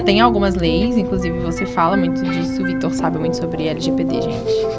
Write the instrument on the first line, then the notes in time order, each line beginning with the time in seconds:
tuba
0.00 F4
0.65 B3
1.91 C4
3.20 B3
3.82 C4
4.12 A#3
4.44 A3